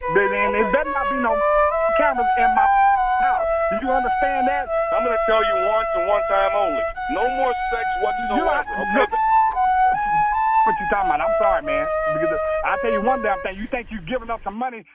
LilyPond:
\new Staff \with { instrumentName = "flute" } { \time 4/4 \tempo 4 = 142 b'2 cis''4 d''4 | e''4 fis''4 g''4 fis''4 | e''4 fis''2 e''4~ | e''1~ |
e''8 fis''2.~ fis''8~ | fis''8 gis''4 a''4 fis''4 gis''8~ | gis''8 a''4 gis''8 fis''8 e''4 dis''8~ | dis''2 cis''2 | }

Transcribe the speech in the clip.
But and it better not be no cameras in my house. Do you understand that? I'm going to tell you once and one time only. No more sex whatsoever. You- okay, look, what you talking about? I'm sorry, man. Because I tell you one damn thing. You think you giving up some money?